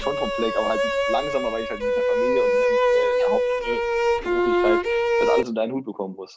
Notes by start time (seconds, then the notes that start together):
0.00 C#5
1.80 B4
3.61 A#4
4.24 F4
4.84 A#4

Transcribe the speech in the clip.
schon vom Fleck, aber halt langsamer, weil ich halt mit der Familie und einem, äh, ja. Hauptberuflichkeit äh, das alles in deinen Hut bekommen muss.